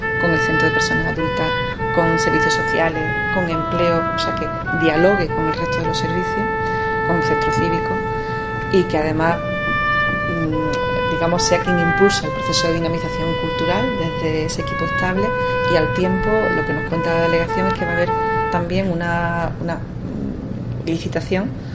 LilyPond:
\new Staff \with { instrumentName = "oboe" } { \time 4/4 \tempo 4 = 103 a'2 b'4 a'4~ | a'4 gis'4 e'2 | fis'8 g'8 a'8 b'8 a'2~ | a'1 |
d''2 b'4. a'8 | g'4 c''4 b'2~ | b'4 cis''4 b'4. a'8~ | a'4 b'4 a'8 gis'8 a'4 | }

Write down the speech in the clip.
con el centro de personas adultas, con servicios sociales, con empleo, o sea, que dialogue con el resto de los servicios, con el centro cívico y que además, mm, digamos, sea quien impulsa el proceso de dinamización cultural desde ese equipo estable y al tiempo lo que nos cuenta la delegación es que va a haber también una, mm, licitación